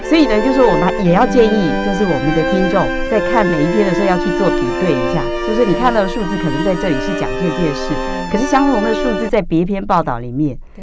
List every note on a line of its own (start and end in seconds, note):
0.00 1.04 A3
0.00 1.03 F#4
0.00 1.05 C5
0.00 1.04 A5
1.04 2.08 G3
1.04 2.06 D4
1.04 2.07 B4
1.04 3.10 G5
2.06 3.11 C4
2.06 3.10 E4
2.06 4.10 C5
3.10 6.18 F4
3.10 3.61 F4
3.10 5.17 A5
3.61 4.11 E4
4.10 4.63 D4
4.10 6.17 D5
4.68 5.17 C4
5.17 6.20 A#3
5.17 7.25 A#5
6.18 6.72 D#4
6.18 8.25 G4
6.18 8.25 D#5
6.74 7.24 D4
7.24 8.27 C4
7.24 9.29 A5
8.29 9.29 D4
8.29 9.29 F#4
8.29 9.29 D5